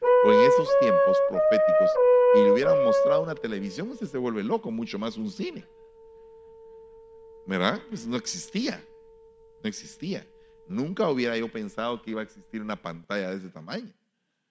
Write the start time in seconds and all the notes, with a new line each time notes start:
0.01 B4
0.65 C#5
1.33 D#5
1.95 B4
2.62 C#5
3.26 A4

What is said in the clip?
o en esos tiempos proféticos y le hubieran mostrado una televisión, usted se vuelve loco, mucho más un cine. ¿Verdad? Pues no existía, no existía. Nunca hubiera yo pensado que iba a existir una pantalla de ese tamaño.